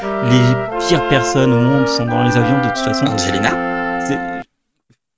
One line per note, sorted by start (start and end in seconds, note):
0.00 0.65 G3
0.00 0.68 G4
0.00 0.68 A#4
0.00 0.70 E5
0.65 1.33 A3
0.65 1.35 C5
0.65 1.38 F5
0.72 1.70 F4
1.35 2.04 A#3
1.35 2.03 A#4
1.35 2.06 D5
1.70 2.04 C#4
2.06 2.73 B3
2.06 2.73 D4
2.06 3.09 G4
2.06 2.40 G5
2.40 2.74 F5
2.73 3.07 C4
2.73 4.42 C4
2.73 3.07 E5
3.07 4.42 F3
3.07 4.42 A4
3.07 4.42 F5